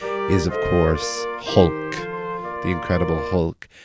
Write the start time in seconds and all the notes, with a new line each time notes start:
0.00 G3 G4 A#4 D5
0.47 A3 F4 C5 D#5
0.93 A#3 A#4 D5
1.45 D#3 G4 C5
1.95 F3 F4 A4
2.42 A#3 A#4 D5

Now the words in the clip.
is of course Hulk the Incredible Hulk.